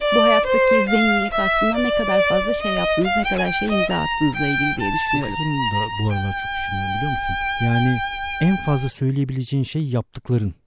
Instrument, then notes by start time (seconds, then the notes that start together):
violin
0.01 D5
0.44 C5
0.87 F5
1.31 E5
1.74 D5
2.60 D#5
3.04 F5
3.24 G5
3.37 G#5
3.45 G5
3.69 D#5
3.89 A#5
4.34 G5
4.79 A5
5.22 A#5
6.09 G5